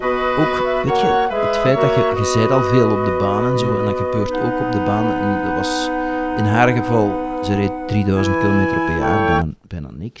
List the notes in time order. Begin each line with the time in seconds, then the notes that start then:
0.00 B2 F#4 B4 D#5
0.43 B3
0.64 E5
0.86 A#3 C#5 F#5
1.29 G#3 G#4 B4 E5
1.70 A#3 F#4 C#5
2.12 B3 B4 D#5
4.27 D#4 F#5
8.13 E3 E4 G#5
8.98 A3 C#5 G5